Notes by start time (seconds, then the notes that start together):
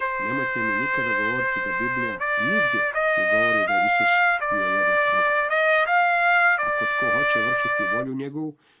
0.00 C5
2.19 D5
2.94 D#5
3.67 F5
4.40 D5
5.49 D#5
5.86 F5
6.58 D5